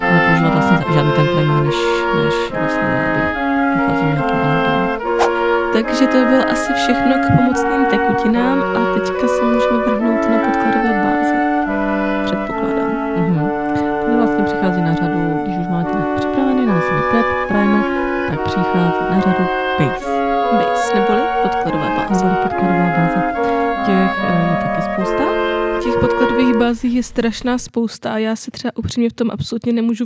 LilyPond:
<<
  \new Staff \with { instrumentName = "flute" } { \time 4/4 \tempo 4 = 72 f''4 c''4 cis''4 dis''4 | f''2 cis''4 dis''4 | f''4 fis''4 cis''4 d''4 | e''8 g''8 fis''4 e''2 |
fis''1 | gis''2 fis''2 | f''4 fis''4 gis''8 fis''8 f''4~ | f''4 dis''2 cis''4 | }
  \new Staff \with { instrumentName = "oboe" } { \time 4/4 a'8 ais'8 c''4 ais'4 gis'4~ | gis'8 ais'8 c''4 ais'4 gis'4~ | gis'4 fis'4 ais'4 b'4 | a'2 b'4 a'4~ |
a'1 | d''4 cis''8 b'8 ais'4 c''4 | cis''2 c''8 ais'8 gis'4 | cis''2 c''4 ais'4 | }
  \new Staff \with { instrumentName = "clarinet" } { \time 4/4 c'4 f'2 dis'4 | cis'4 c'4 f'4 dis'4 | cis'2 fis'2 | e'4 d'2 cis'4 |
d'2. fis'4~ | fis'4 f'4 fis'2 | gis'4 ais'4 dis'8 fis'8 f'8 dis'8 | cis'8 c'8 ais4 f'2 | }
  \new Staff \with { instrumentName = "bassoon" } { \time 4/4 f8 g8 a8 f16 a16 ais4 c'4 | cis'4 a4 ais4 c'4 | cis'4 ais4 fis4 b4 | cis'4 d'4 g4 a4 |
d2. d'4 | b4 cis'4 dis'2 | cis'8 b8 ais4 gis4 cis'8 c'8 | ais8 gis8 g4 a4 ais4 | }
>>